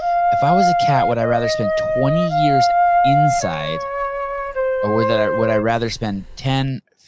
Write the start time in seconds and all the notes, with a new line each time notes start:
0.00 F5
1.17 D#5
2.28 F5
3.40 C#5
4.54 C5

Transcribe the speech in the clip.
if I was a cat, would I rather spend 20 years inside, or would I would I rather spend 10